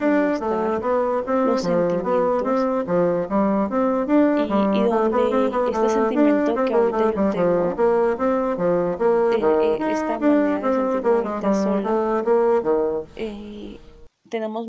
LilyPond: \new Staff \with { instrumentName = "bassoon" } { \time 4/4 \tempo 4 = 147 d'4 a4 b4 c'4 | f4 b4 c'4 f4 | g4 c'4 d'4 g4 | a8 b8 c'8 b8 a4 d'4 |
c'8 ais8 a8 g8 f4 ais4 | c'4 f4 ais4 dis4 | dis'4 d'4 c'4 ais8 gis8 | g4 a4 ais4 dis4 | }